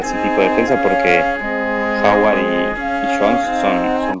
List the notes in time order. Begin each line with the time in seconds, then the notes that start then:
0.00 C4 D#4 G#4 G#5
0.67 C#4 F5
1.39 G#3 C4 D#5
2.76 C#4 F5
3.44 C4 D#4
3.80 F#5
4.00 G#5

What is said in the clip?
ese tipo de defensa porque Howard y, y Jones son, son